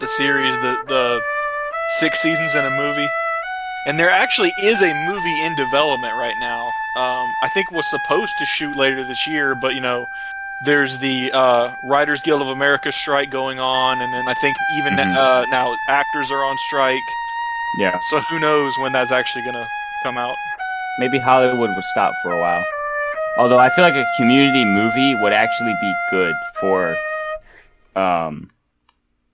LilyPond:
\new Staff \with { instrumentName = "trumpet" } { \time 4/4 \tempo 4 = 70 a'4 d''4 e''2 | fis''4. g''8 a''2~ | a''4 gis''4 g''2~ | g''1 |
a''4 g''4 a''4 ais''4~ | ais''2 gis''2 | fis''2 dis''8 d''8 dis''8 f''8~ | f''2. dis''4 | }